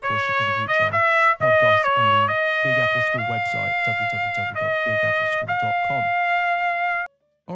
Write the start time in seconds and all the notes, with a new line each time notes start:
0.02 C#5
0.67 D#5
0.92 E5
1.40 D#5
1.83 C#5
2.27 D#5
3.18 F5
4.55 D#5
5.47 F5